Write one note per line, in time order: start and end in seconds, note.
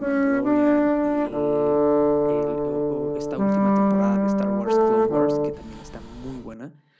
0.00 0.43 C#4
0.43 1.30 D4
1.31 3.36 D3
3.36 4.64 G3
4.64 5.07 A3
5.08 5.52 D3